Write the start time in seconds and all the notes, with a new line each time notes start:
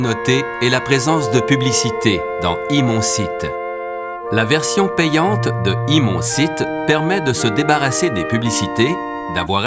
0.00 A#3 F4 A#4 C#5
1.05 A3 C5 F5
1.60 A#4
2.10 C5
4.20 A#3 A#4 D5
5.26 A#2
6.29 D#3 D#4 G5
7.34 D#4 G4 F5
7.88 D#5
8.42 D4 F4 A#5